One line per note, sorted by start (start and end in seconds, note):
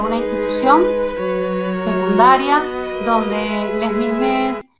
0.00 1.15 G#3
0.00 1.17 D#4
0.00 0.60 G#4
0.00 1.16 B4
0.60 1.74 B4
1.16 2.32 F#3
1.16 3.46 F#4
1.16 2.31 C#5
1.74 2.30 A#4
2.30 2.90 B3
2.30 4.61 B4
2.30 3.46 D#5
2.90 3.47 A#3
3.46 4.61 G#3
3.46 4.61 G#4
3.46 4.61 E5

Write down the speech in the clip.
una institución secundaria donde les mismos